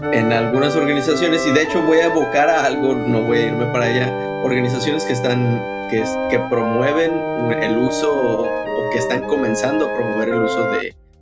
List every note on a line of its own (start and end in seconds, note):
0.00 0.27 D4
0.00 0.53 A4
0.00 1.10 D5
0.00 0.53 F#5
0.30 0.55 C#4
0.53 1.08 B3
0.53 1.61 G4
0.53 1.07 G5
1.08 1.62 C4
1.08 1.61 C5
1.08 1.63 E5
1.61 2.70 C#4
1.61 2.73 E4
1.61 3.78 A4
1.61 2.17 A5
2.19 2.72 G5
2.70 3.24 D4
2.70 5.96 D4
2.70 3.80 F#5
3.27 3.78 D3
3.78 5.94 G3
3.78 5.95 B4
3.78 8.40 G5
5.95 6.50 C4
5.95 6.50 D#4
5.95 6.49 C5
6.50 7.02 A#3
6.50 7.04 F4
6.50 7.03 D5
7.02 7.56 D#3
7.02 10.28 D#4
7.02 8.11 A#4
7.57 7.84 D#4
7.84 8.11 D4
8.12 8.36 C4
8.12 8.65 C5
8.36 8.63 A#3
8.36 8.66 G#5
8.65 8.92 G#3
8.65 9.19 C#5
8.65 9.20 A#5
8.95 9.20 G3
9.20 10.28 G#3
9.20 10.82 C5
9.20 10.29 G#5
10.28 10.82 A3
10.28 10.82 C4
10.28 10.82 F5